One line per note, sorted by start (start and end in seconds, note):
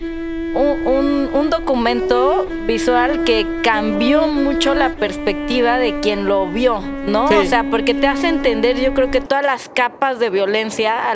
0.01 1.84 E4
1.84 2.46 F#4
2.48 3.71 E4
3.72 4.34 D4
4.34 4.96 E4
4.96 6.80 D4
6.80 9.26 C#4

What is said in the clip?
un, un- un documento visual que cambió mucho la perspectiva de quien lo vio, ¿no? Sí. O sea, porque te hace entender, yo creo que todas las capas de violencia a